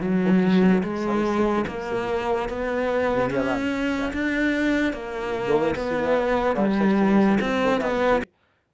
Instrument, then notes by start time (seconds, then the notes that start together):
cello
0.00 F#3
0.83 G#3
1.67 A#3
2.49 B3
3.30 C#4
4.13 D4
4.93 A#3
5.75 B3
6.56 G3
7.40 C4
7.80 B3